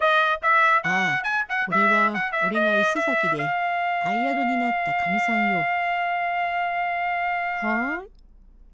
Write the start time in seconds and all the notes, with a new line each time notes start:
0.00 D#5
0.42 E5
0.83 F#5
1.23 G#5
1.48 F#5
1.71 E5
2.13 F#5
2.32 E5
2.54 D#5
2.95 E5
3.37 F5